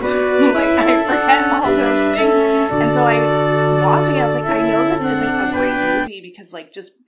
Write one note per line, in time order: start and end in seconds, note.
0.00 0.53 B3
0.00 0.53 F#4
0.00 0.81 B4
0.00 0.53 D5
0.53 1.08 C#4
0.53 1.05 E4
0.53 1.07 E5
0.81 1.62 A4
1.05 1.32 D4
1.05 1.62 D4
1.05 1.61 F#5
1.35 1.61 C#4
1.61 2.16 G3
1.61 2.15 D4
1.61 2.17 B4
1.61 2.69 E5
2.16 2.70 A3
2.16 2.68 C#4
2.16 5.51 A4
2.68 4.47 D3
2.68 4.44 F#4
2.68 4.43 D5
4.43 4.99 C#4
4.43 5.00 E4
4.43 4.97 E5
4.99 5.53 C4
4.99 6.08 D4
4.99 5.53 F#5
5.51 6.08 B3
5.51 6.05 B4
5.51 6.07 G5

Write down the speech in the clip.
like I forget all those things, and so I watching it, I was like, I know this isn't a great movie because like just